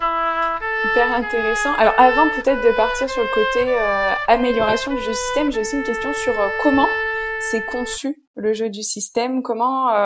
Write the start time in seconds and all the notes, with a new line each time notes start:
0.00 E4
0.60 A4
1.21 G#4
1.82 A4
2.46 B4
3.06 C5
3.66 D5
4.29 C5
4.89 B4
5.52 A4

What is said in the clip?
Hyper intéressant. Alors avant peut-être de partir sur le côté euh, amélioration du jeu du système, j'ai aussi une question sur comment c'est conçu le jeu du système, comment